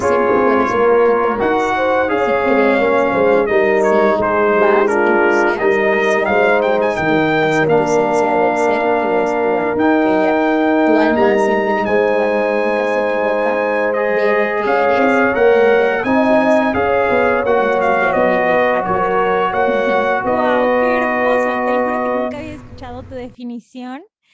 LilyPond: <<
  \new Staff \with { instrumentName = "trumpet" } { \time 4/4 \tempo 4 = 86 cis''2 fis''4 f''4~ | f''4 dis''8 cis''8 c''4 ais'4 | dis''4 f''8 g''16 gis''16 g''4 f''4~ | f''2 g''2 |
ais''4 gis''2. | dis''4 f''4 fis''4 gis''4 | f''4 fis''8 f''8 dis''4 cis''4 | fis''4 dis''2. | }
  \new Staff \with { instrumentName = "horn" } { \time 4/4 gis'4 ais'4. c''8 cis''4~ | cis''8 c''8 ais'4 gis'8 g'8 f'4 | ais'4 c''4 ais'2~ | ais'1~ |
ais'4 c''2.~ | c''4 cis''2 dis''4 | cis''2~ cis''8 b'8 ais'4 | cis''4 b'2. | }
  \new Staff \with { instrumentName = "trombone" } { \time 4/4 f'2 fis'4 gis'4 | cis'4 dis'2 d'4 | dis'2. d'4~ | d'2 dis'2~ |
dis'1 | gis'2 ais'4 dis'4 | gis'4 fis'2.~ | fis'1 | }
  \new Staff \with { instrumentName = "tuba" } { \time 4/4 cis'8 c'8 ais4 dis'4 cis'8 c'8 | ais8 gis8 g4 gis2 | g4 gis4 dis4 ais4~ | ais2 dis'2 |
g4 gis2.~ | gis4 cis'8 c'8 ais4 c'4 | cis'8 b8 ais4 b4 fis4 | ais4 b2. | }
>>